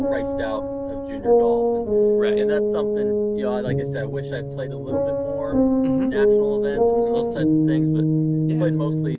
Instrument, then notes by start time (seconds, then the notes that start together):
tuba
0.00 C#4
1.24 A#3
1.85 G#3
3.66 C#3
4.90 C#4
5.52 C4
6.12 G#3
6.75 A#3
7.35 D#3